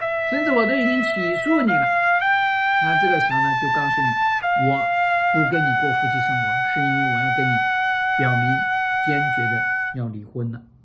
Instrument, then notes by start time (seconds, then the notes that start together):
trumpet
0.00 E5
1.67 F5
2.20 G5
3.30 A5
4.42 F5
5.52 F#5